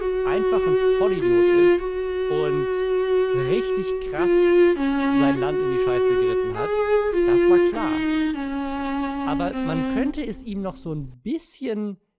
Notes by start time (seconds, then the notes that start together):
0.00 F#4
1.21 F4
1.78 F#4
4.17 F4
4.76 C#4
5.35 F#4
6.54 G#4
7.12 F4
7.75 D#4
8.34 C#4
9.52 C4